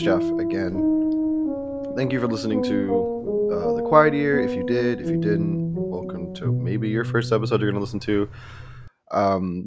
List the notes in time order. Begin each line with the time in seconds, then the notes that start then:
0.00 E4
0.74 D#4
1.44 C#4
2.51 B3
2.88 A#3
3.25 G#3
3.61 A#3
4.31 B3
5.03 E3
5.74 F#3
6.43 B2